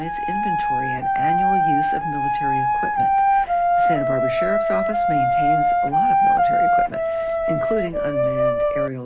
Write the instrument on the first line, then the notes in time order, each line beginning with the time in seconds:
flute
0.00 G#5
1.00 G5
1.98 G#5
2.96 G5
3.47 F5
3.94 E5
4.91 F5
5.91 G5
6.38 F5
6.91 E5
7.92 D5